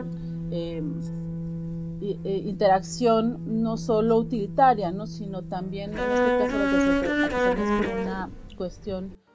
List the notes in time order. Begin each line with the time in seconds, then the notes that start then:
0.00 E3
5.97 B3
6.50 C#4
7.05 D4
7.30 B3
7.56 G#3
7.85 A#3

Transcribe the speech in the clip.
eh, interacción no solo utilitaria, ¿no? sino también en este caso las artesanías con una cuestión